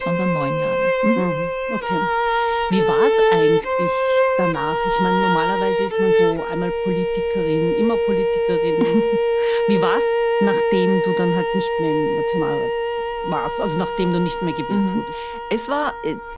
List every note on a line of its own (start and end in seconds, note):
0.00 1.81 C5
1.81 2.71 A#4
2.71 3.62 A4
3.64 4.54 C5
4.54 5.90 A#4
5.90 6.36 A4
6.36 16.36 A#4